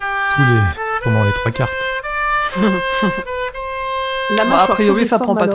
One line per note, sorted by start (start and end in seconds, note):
0.00 0.74 G4
0.76 1.01 A4
1.01 1.51 B4
1.53 2.02 C5
2.02 2.51 D5
2.51 3.25 C5
3.25 3.50 B4
3.53 5.04 C5